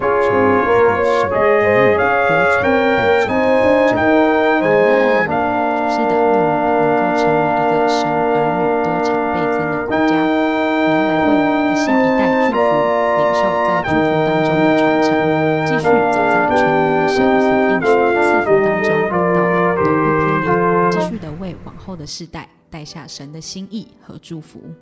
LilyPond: <<
  \new Staff \with { instrumentName = "trumpet" } { \time 4/4 \tempo 4 = 91 cis''2 dis''4 f''4 | g''4 gis''4 g''4 gis''4 | f''1~ | f''2. g''4~ |
g''2 a''4 ais''4~ | ais''4 g''2. | f''4 g''2 f''4 | dis''4 d''4 c''2 | }
  \new Staff \with { instrumentName = "horn" } { \time 4/4 gis'4 ais'8 cis''4 c''8 cis''4~ | cis''4 c''4 ais'4 c''4 | ais'1~ | ais'1~ |
ais'2 c''4 d''4~ | d''4 ais'2.~ | ais'8 gis'8 g'2 f'4 | g'8 a'8 ais'2 a'4 | }
  \new Staff \with { instrumentName = "trombone" } { \time 4/4 f'2 gis'2 | ais'4 dis'2. | d'1~ | d'2. dis'4~ |
dis'2. f'4~ | f'4 dis'2. | d'2 dis'4 c'8 d'8 | dis'4 f'4 g'4 f'8. dis'16 | }
  \new Staff \with { instrumentName = "tuba" } { \time 4/4 cis'8 c'8 ais4 gis4 cis'4 | c'8 ais8 c'8 d'8 dis'4 gis4 | ais1~ | ais2. dis'4~ |
dis'4 d'4 c'4 ais4~ | ais4 dis4 dis'4 dis4 | ais4 b4 c'4 a4 | g4 f4 dis4 f4 | }
>>